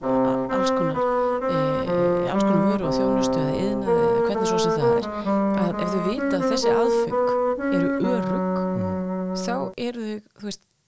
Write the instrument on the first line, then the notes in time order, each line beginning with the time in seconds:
bassoon
0.02 C3
0.48 C4
0.93 B3
1.40 C4
1.85 F3
2.32 G3
2.80 C3
3.85 A#3
4.33 A3
4.79 A#3
5.00 G#3
5.24 G3
5.71 G#3
6.15 C#4
6.38 C4
6.61 A#3
7.09 B3
7.57 C#4
8.01 F#3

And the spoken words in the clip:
alls konar e, alls konar vöru og þjónustu eða yðnaði eða hvernig svo sem það er að ef þau vita að þessi aðfeng eru örug þá eru þau, þú veist,